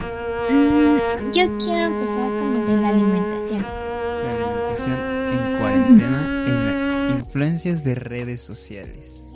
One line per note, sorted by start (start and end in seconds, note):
0.00 1.17 A#3
1.18 3.58 G#3
3.62 4.77 A#3
4.77 5.97 C4
6.00 7.20 C#4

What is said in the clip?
Mm, yo quiero empezar con el de la alimentación. La alimentación en cuarentena en las influencias de redes sociales.